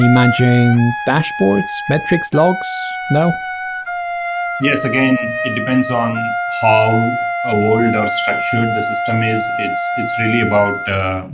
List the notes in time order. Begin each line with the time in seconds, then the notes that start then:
0.00 F5
0.37 F#5
0.76 G#5
2.32 F#5
3.85 F5
4.62 D#5
6.14 F5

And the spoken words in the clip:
imagine dashboards, metrics, logs. No. Yes, again, it depends on how old or structured the system is. It's it's really about uh,